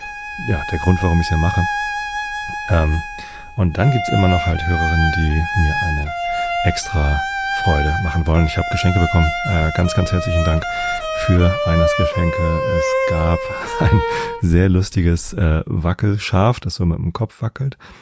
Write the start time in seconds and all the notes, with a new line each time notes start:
0.00 G#5
3.79 F5
4.54 G5
5.29 G#5
6.06 F5
6.81 G5
8.33 F5
9.84 D#5
10.61 F5
10.99 D#5
11.39 D5
12.11 C5
13.65 A#4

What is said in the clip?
ja der Grund, warum ich es hier mache. Ähm, und dann gibt's immer noch halt Hörerinnen, die mir eine extra Freude machen wollen. Ich habe Geschenke bekommen. Äh, ganz, ganz herzlichen Dank für Weihnachtsgeschenke. Es gab ein sehr lustiges äh, Wackelschaf, das so mit dem Kopf wackelt.